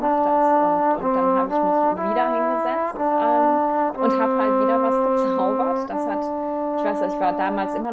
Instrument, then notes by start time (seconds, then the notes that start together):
trombone
0.00 D4
1.01 C4
1.48 D4
1.96 E4
2.95 D4
3.93 C4
5.89 D4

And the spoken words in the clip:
mach das. Und, und dann habe ich mich wieder hingesetzt ähm, und habe halt wieder was gezaubert. Das hat, ich weiß, ich war damals immer